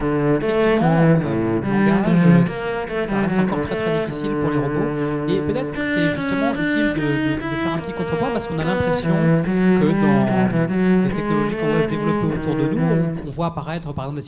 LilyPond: \new Staff \with { instrumentName = "cello" } { \time 4/4 \tempo 4 = 146 d4 a4 e4 a,4 | g4 f4 ais4 a8 g8 | fis8 d8 a4 d2~ | d2 d'4 cis'4 |
d'4 dis'4 e'4 ais4~ | ais4 b4 e4 fis4 | g4 fis8 e8 fis4 gis4 | a4 gis4 dis4 e4 | }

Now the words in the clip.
effectivement, le langage, ça reste encore très très difficile pour les robots. Et peut-être que c'est justement utile de, de, faire un petit contrepoint parce qu'on a l'impression que dans les technologies qu'on voit se développer autour de nous, on, voit apparaître par exemple des